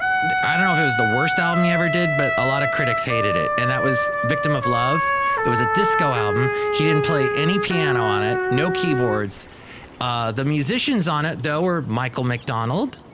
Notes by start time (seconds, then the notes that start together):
0.00 F#5
1.52 E5
3.08 D5
4.61 C#5
5.37 A4
6.15 G#4
7.70 F#4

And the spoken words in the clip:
I don't know if it was the worst album he ever did, but a lot of critics hated it. And that was Victim of Love. It was a disco album. He didn't play any piano on it, no keyboards. Uh, the musicians on it, though, were Michael McDonald.